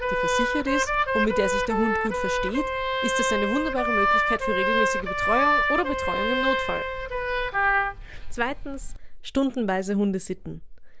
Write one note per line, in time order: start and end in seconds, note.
0.00 0.62 B4
0.65 0.86 C5
0.86 1.06 D5
1.06 1.27 C5
1.29 1.68 B4
1.68 2.09 A4
2.09 2.51 B4
2.53 3.76 C5
3.76 4.39 D5
4.39 5.02 C5
5.05 5.84 D5
5.84 7.09 C5
7.10 7.52 B4
7.52 7.94 G4